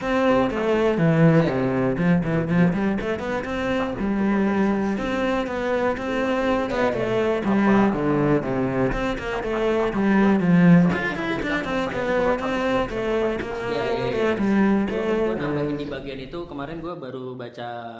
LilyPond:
\new Staff \with { instrumentName = "cello" } { \time 4/4 \tempo 4 = 121 c'4 a4 e4 c4 | f8 e8 f8 g8 a8 b8 c'4 | g2 c'4 b4 | c'4. b8 a4 g4 |
d4 c4 c'8 ais8 a4 | g4 f4 f'8 e'8 d'8 c'8 | b4 c'4 a4 ais4~ | ais8 a8 g4 a4 d4 | }